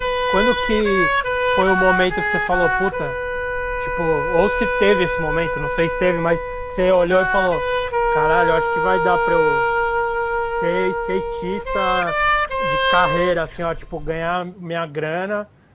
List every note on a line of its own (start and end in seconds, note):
0.00 0.83 B4
0.84 1.24 C#5
1.24 1.65 B4
1.65 2.06 F#4
2.09 2.50 G#4
2.50 2.92 F#4
2.92 7.08 B4
7.08 7.50 F#4
7.51 7.91 B4
7.91 11.65 A#4
11.65 12.06 C5
12.06 12.47 D5
12.49 13.33 C5